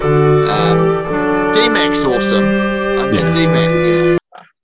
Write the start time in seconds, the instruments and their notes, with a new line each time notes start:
0.00 double bass D3, viola F#4, clarinet A4, flute D5
0.52 double bass E3, viola G4
1.04 double bass F#3, clarinet D4, viola A4
2.08 double bass G3, viola G4, clarinet C5
3.17 double bass E3, clarinet B4
3.69 viola F4